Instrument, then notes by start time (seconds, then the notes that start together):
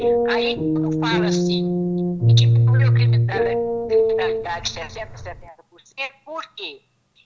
tuba
0.00 A#3
0.56 D#3
1.09 F3
2.20 A#2
3.34 A#3
3.88 A3